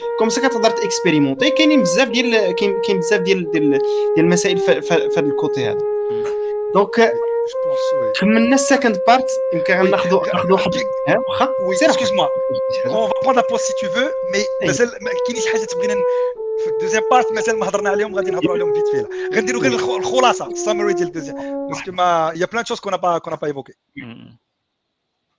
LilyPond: \new Staff \with { instrumentName = "horn" } { \time 4/4 \tempo 4 = 88 ais'2 c''4 ais'4~ | ais'4 gis'4. g'8 gis'4~ | gis'2 ais'4 c''4 | cis''4 c''2.~ |
c''1~ | c''2 b'8 a'8 b'4 | a'2 gis'8 fis'8 gis'4 | fis'2 f'4 cis'4 | }